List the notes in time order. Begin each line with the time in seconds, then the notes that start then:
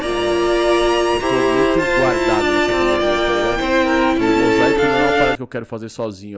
0.00 A#3 F4 D5 A#5
1.20 E4 G4 C5
1.77 F4 A5
1.84 F4
2.10 E4
2.39 D4 D5
2.71 C4
2.99 A#3 G5
3.57 C4 E4 C5
3.85 A#4
4.17 C#4 A4 A5
4.77 D4 F5